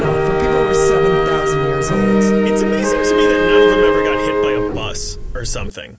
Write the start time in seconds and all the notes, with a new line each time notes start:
0.00 D#3 A#3 G4 D#5
1.88 G3 D#4 A#4
2.81 G#3 G#4 C5